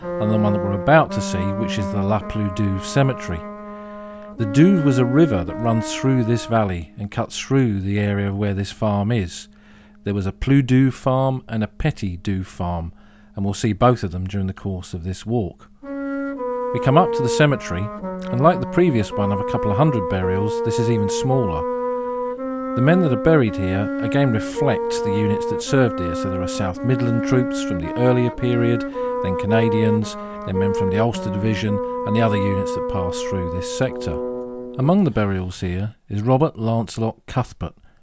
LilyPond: \new Staff \with { instrumentName = "bassoon" } { \time 4/4 \tempo 4 = 55 f4 g4 gis2 | cis'4 dis'4 gis2~ | gis1~ | gis2~ gis8 cis'8 b8 ais8 |
gis8 fis4 b4 ais4 b8~ | b8 c'4 cis'4 ais4 c'8~ | c'8 cis'4 dis'8 cis'8 b8 ais8 gis8 | ais8 fis8 b2 b,4 | }